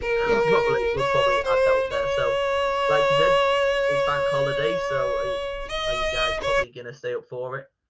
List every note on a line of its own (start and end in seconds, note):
0.01 0.97 A#4
0.97 1.44 C#5
1.44 1.90 C5
1.90 5.68 C#5
5.68 6.40 D#5
6.42 6.64 C#5